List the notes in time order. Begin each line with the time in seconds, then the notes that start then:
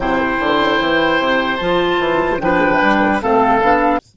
0.00 C3 E4 C5 G5
0.39 D3
0.80 E3
1.19 C3
1.56 F3 F4 A5
1.98 E3
2.40 F3 D4 B4 G5
2.81 G3
3.21 A3 C4 A4 F5
3.61 B3 D4